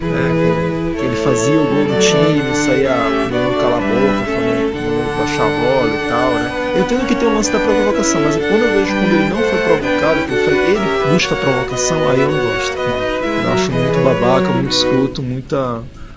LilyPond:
<<
  \new Staff \with { instrumentName = "violin" } { \time 4/4 \tempo 4 = 127 b'2 cis''2 | d''4 fis''4 e''4 d''4 | e''2 fis''2~ | fis''2.~ fis''8. g''16~ |
g''16 fis''8 e''4 fis''4 g''4 fis''16~ | fis''8. g''4 fis''4 e''4 fis''16~ | fis''8. dis''4 e''16 fis''4 dis''4 | e''4 dis''8 cis''4. b'4 | }
  \new Staff \with { instrumentName = "violin" } { \time 4/4 gis'2 a'2~ | a'2~ a'8 g'8 fis'4 | b'4 a'2.~ | a'4.~ a'16 b'4 cis''4 b'16~ |
b'4~ b'16 a'4. b'4 c''16~ | c''8. b'4 a'8 b'8 ais'8 b'8 cis''16~ | cis''8. b'4~ b'16 cis''4 b'4~ | b'8 ais'8 b'4. ais'8 fis'4 | }
  \new Staff \with { instrumentName = "viola" } { \time 4/4 e'1 | a4 d'4 cis'4 d'4~ | d'4 cis'4 d'2~ | d'2~ d'8. cis'4 d'16~ |
d'8. e'4 d'2 a'16~ | a'8. d'8 e'8 fis'4 g'4 fis'16~ | fis'1 | e'8 fis'8 gis'4 fis'8. e'16 dis'4 | }
  \new Staff \with { instrumentName = "cello" } { \time 4/4 e2 a4. g8 | fis8 e8 d4 a4 b8 a8 | g4 a4 d2~ | d8. d'4 b4 ais4 b16~ |
b8. cis'4 d'4 g4 a16~ | a8. b8 cis'8 d'4 cis'8 b8 ais16~ | ais8. b4.~ b16 ais8 b8 dis'8 | gis8 fis8 e4 fis4 b,4 | }
>>